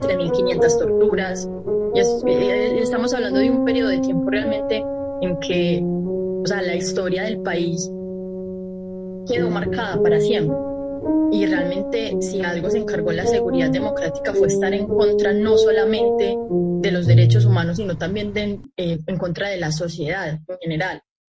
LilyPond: \new Staff \with { instrumentName = "tuba" } { \time 4/4 \tempo 4 = 109 cis'8 b8 ais8 gis8 fis4 gis8 ais8 | b2 c'2 | cis'2 f4 fis4~ | fis1~ |
fis4 f8 fis8 gis4 cis'4 | dis'4 cis'4 fis4 gis4 | ais8 c'8 cis'4 g4 gis4 | a4 ais4 f4 ais,4 | }